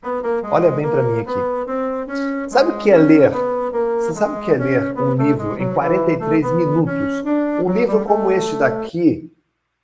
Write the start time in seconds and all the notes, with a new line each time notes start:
0.03 B3
0.22 A#3
0.42 G#3
0.82 A#3
1.26 B3
1.66 C4
2.06 C#4
2.51 G#3
2.89 C#4
3.32 B3
3.72 A#3
4.14 G#3
4.57 C#4
4.94 B3
5.18 A3
5.37 G#3
5.57 F#3
5.80 E3
6.19 A3
6.41 B3
6.85 C#4
7.24 D4
7.66 F#3
7.86 G3
8.06 A3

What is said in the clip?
Olha bem para mim aqui. Sabe o que é ler? Você sabe o que é ler um livro em 43 minutos? Um livro como este daqui,